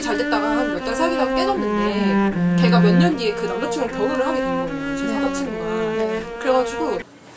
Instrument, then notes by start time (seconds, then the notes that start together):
cello
0.00 D4
0.79 C4
1.55 G#3
1.92 G3
2.34 F3
3.12 A#3
3.90 C4
4.68 C#4
5.45 A3
6.22 A#3